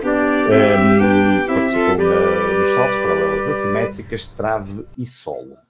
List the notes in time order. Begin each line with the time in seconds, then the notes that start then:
0.00 B3 D4 G4 D5
0.49 C4 E5
0.96 B3 D4 G5
1.45 C4 E4 E5
1.70 F4 A4
1.95 G3 G4 B4 D5